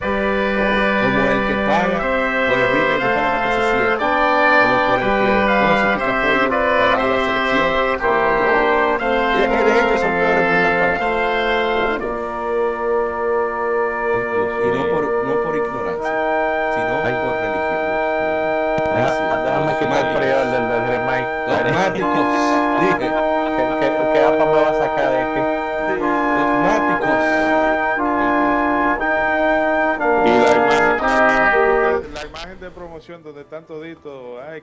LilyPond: <<
  \new Staff \with { instrumentName = "trumpet" } { \time 4/4 \tempo 4 = 60 d''2 e''4 f''4 | g''4. f''8 e''8 d''8 e''4 | c''4 f''2. | d''1 |
g''1~ | g''2 gis''4 g''4~ | g''2 gis''4 g''4 | gis''4 g''4 f''4 dis''4 | }
  \new Staff \with { instrumentName = "oboe" } { \time 4/4 b'2 c''2 | d''4 b'4 c''8 b'8 c''4 | g'4 c''8 ais'8 a'4 c''4 | ais'1~ |
ais'1~ | ais'1~ | ais'1~ | ais'2~ ais'8 gis'8 g'4 | }
  \new Staff \with { instrumentName = "trombone" } { \time 4/4 g'2. a'4 | d'4 g'4. f'8 g'4 | e'8 d'8 c'2 f'4~ | f'1 |
dis'1~ | dis'2 f'4 dis'4~ | dis'2 f'4 dis'4 | f'4 dis'4 d'4 dis'8 g'8 | }
  \new Staff \with { instrumentName = "bassoon" } { \time 4/4 g2 c'8 b8 a4 | b4 g4 c'2 | ais4 a4 f4 a4 | ais1 |
dis1~ | dis2 d'4 dis'4 | dis4 dis'4 d'4 dis'4 | d'4 dis'4 ais4 c'8 ais8 | }
>>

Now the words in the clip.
Oh, como el que paga por el remake de Final Fantasy VII, como por el que coge su picapollo para las elecciones, son igualitos. oh, Y de, de hecho, son peores porque están pagando. oh. Ay, Dios Y mío. no por, no por ignorancia, sino Ay, por religión. Dios mío. Ahí Deja- sí, déjame quitar el prior del, del remake. Dogmáticos, dije, que, que, que APA me va a sacar de aquí. dogmáticos. Ay, Dios mío. Pero... Y la imagen, la imagen que usted, la imagen de promoción donde están toditos, ay,